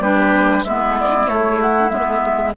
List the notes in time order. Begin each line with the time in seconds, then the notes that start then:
0.00 G3 D4 G4 B4
0.64 G#3 B3 E4 E5
1.00 D5
1.26 A3 C#5
1.61 F#5
1.89 G#3 B3 E5